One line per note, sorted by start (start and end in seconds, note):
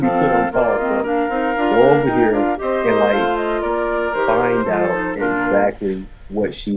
0.00 0.51 F3
0.00 0.51 C4
0.00 0.51 A4
0.00 0.52 F5
0.51 1.28 A#3
0.51 0.77 A#3
0.51 1.02 F4
0.51 0.78 D5
0.78 1.04 C4
0.78 1.04 D#5
1.02 1.29 D4
1.02 2.58 A#4
1.02 2.05 F5
1.29 1.55 C4
1.29 1.55 D#4
1.56 1.78 D4
1.56 1.79 F4
1.78 2.04 A#3
1.78 2.05 D4
2.05 2.31 D#4
2.05 2.32 D#4
2.05 2.31 G5
2.31 2.57 D4
2.31 2.56 F4
2.31 2.59 F5
2.56 2.85 C4
2.56 3.07 G4
2.56 3.61 C5
2.56 3.11 D#5
2.85 3.11 A#3
3.11 3.62 A3
3.11 4.14 F4
3.11 3.36 F5
3.36 3.61 D#5
3.61 4.14 A#3
3.61 4.65 A#4
3.61 4.13 D5
4.13 4.66 D#3
4.13 4.65 G4
4.13 5.17 C5
4.65 5.17 F3
4.65 4.91 F4
4.65 5.16 A4
4.91 5.15 D#4
5.15 5.72 A#2
5.15 5.66 D4
5.15 5.71 F4
5.15 5.69 A#4